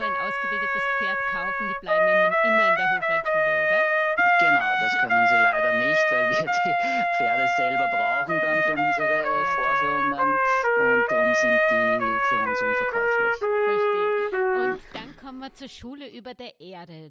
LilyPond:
\new Staff \with { instrumentName = "trumpet" } { \time 4/4 \tempo 4 = 130 cis''1 | dis''4 e''4 fis''8 e''8 dis''4~ | dis''4 f''4 fis''4 f''4 | dis''2 f''2~ |
f''2 dis''4 f''8 dis''8 | cis''2 c''4 ais'4 | dis''2 cis''4 b'4 | ais'4 gis'2 fis'4 | }